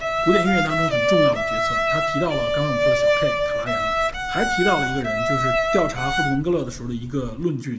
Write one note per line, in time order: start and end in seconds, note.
0.00 0.45 E5
0.45 0.68 F5
0.69 0.90 E5
0.90 1.35 D5
1.35 2.27 E5
2.30 3.66 D5
3.66 4.12 E5
4.13 5.03 F#5
5.03 5.95 E5
5.95 6.40 F#5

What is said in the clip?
古典音乐当中很重要的角色。他提到了刚才我们说的小 K 卡拉扬，还提到了一个人，就是调查富特文格勒的时候的一个论据。